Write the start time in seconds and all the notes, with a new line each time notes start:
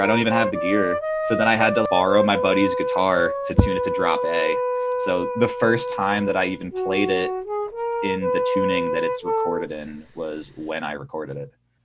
0.00 A#4
0.28 C5
0.52 D5
1.00 D#5
1.57 D5
2.04 C5
2.28 B4
3.04 C#5
3.54 B4
6.69 F#4
7.44 G#4
7.71 A#4
8.19 B4
9.19 A4